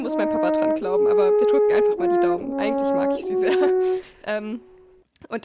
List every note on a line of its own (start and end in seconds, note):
0.00 0.80 D#4
0.81 1.97 G#4
1.97 2.37 F4
2.41 3.21 C#4
3.21 4.01 F#4